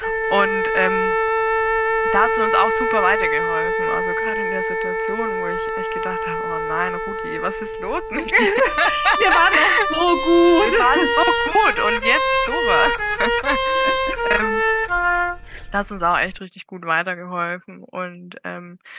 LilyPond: \new Staff \with { instrumentName = "oboe" } { \time 4/4 \tempo 4 = 125 a'1~ | a'1~ | a'1~ | a'1~ |
a'2 d''2~ | d''4 c''4. ais'4. | gis'8 ais'8 c''4 ais'4 gis'8 ais'8 | c''4. ais'8 a'4 f'4 | }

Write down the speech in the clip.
Und, ähm, da hast du uns auch super weitergeholfen. Also grade in der Situation, wo ich echt gedacht habe: „Oh nein, Rudi, was ist los mit dir?“ Wir waren doch so gut. Wir waren so gut und jetzt so was. Ähm da hast uns auch echt richtig gut weitergeholfen und, ähm,